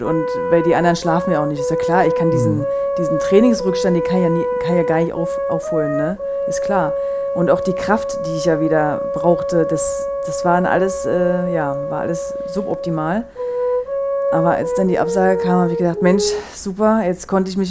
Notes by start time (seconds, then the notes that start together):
0.02 B4
1.01 C#5
1.55 B4
2.56 C#5
3.58 B4
5.13 C#5
5.62 D#5
6.16 C#5
13.35 B4
13.85 C#5
14.61 B4
14.86 A#4
15.92 G#4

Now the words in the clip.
Und weil die anderen schlafen ja auch nicht. Ist ja klar, ich kann diesen, mhm. diesen Trainingsrückstand, den kann ja, nie, kann ja gar nicht auf, aufholen, ne? Ist klar. Und auch die Kraft, die ich ja wieder brauchte, das, das waren alles, äh, ja, war alles suboptimal. Aber als dann die Absage kam, habe ich gedacht, Mensch, super, jetzt konnte ich mich